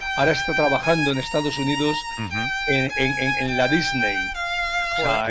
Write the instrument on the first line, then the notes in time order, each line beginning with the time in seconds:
violin
0.00 G5
0.82 G#5
1.13 A#5
2.30 G5
2.89 G#5
3.47 G5
4.34 F5